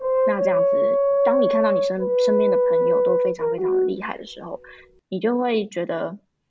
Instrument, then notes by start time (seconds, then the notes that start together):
horn
0.00 C5
0.35 C#5
1.98 B4
3.39 A#4
3.57 F#4